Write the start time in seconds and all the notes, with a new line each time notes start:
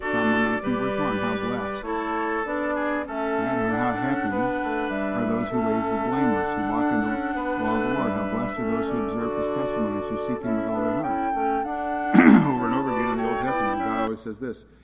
0.00 D4 F#4 A4 D5
0.61 G3 G4 B4
1.81 A3 E4 A4 C#5
2.44 B3 D4 D5
2.74 G#4
3.05 A3 C#4 A4 E5
3.65 D4 F#5
4.00 C#4
4.29 B3 B4
4.63 A3
4.88 G3 E5
5.49 A3 C#4 A4
6.10 D3 D4 F#5
6.73 D4
7.05 C#4
7.34 B3 B4
7.65 A3
7.93 G3 E5
8.54 A3 C#4 A4
8.87 D5
9.17 D3 F#4
10.40 C#4 E4 E5
10.71 B3 D4
11.00 C#4 E4 G5
11.33 A3 C#4
11.63 D4 F#5
12.24 A5
12.55 C#4 E4
12.84 B3 F#4 D5
13.13 A3 C#5 G5
13.45 B3 E4 D5
13.78 C#4 E5